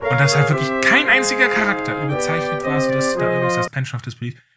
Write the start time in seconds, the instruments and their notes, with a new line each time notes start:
0.00 tuba A#3, trombone A#4, horn C#5, trumpet F5
0.30 trombone G#4
0.50 tuba C4, trombone G4, horn C5, trumpet E5
1.03 tuba G#3, trombone G#4, trumpet F5
1.58 tuba D#4
2.08 tuba B3, trombone G4, horn D5, trumpet G5
2.63 tuba C4, horn C5, trumpet D#5
2.89 trumpet D5
3.14 tuba F3, trombone G#4, trumpet D#5
3.41 trombone F4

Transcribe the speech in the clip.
Und dass halt wirklich kein einziger Charakter überzeichnet war, sodass da irgendwie Suspension of Disbelief.